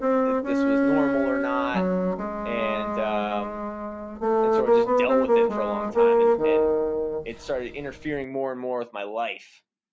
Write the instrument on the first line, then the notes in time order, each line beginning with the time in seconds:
bassoon
0.00 C4
0.43 C#4
1.73 F#3
2.17 G#3
4.20 A3
4.65 A#3
4.85 B3
5.07 C4
5.27 A#3
5.48 G#3
5.94 A#3
6.37 D#3